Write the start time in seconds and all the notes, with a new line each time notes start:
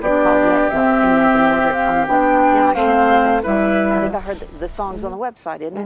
0.00 B3 D4 G4 D5
0.69 C4 E5
1.72 F5
2.07 B3 D4 G5
2.74 A3 C4 C5 F5
3.42 G3 E4 B4 E5